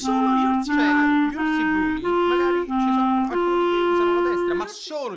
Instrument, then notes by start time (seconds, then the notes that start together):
clarinet
0.00 C4
0.65 D4
1.33 D#4
2.01 F4
2.66 C4
3.30 F4